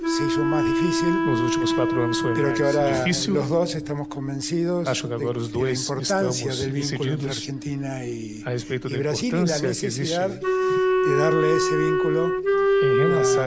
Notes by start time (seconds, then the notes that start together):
0.00 E4
3.03 D4
10.41 F#4
12.43 G4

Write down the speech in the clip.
se hizo más difícil, Nos últimos quatro anos foi pero que ahora difícil. los dos estamos convencidos Acho que de, de la importancia del vínculo entre Argentina y, a respeito y da Brasil y la existe necesidad de darle ese vínculo em relançar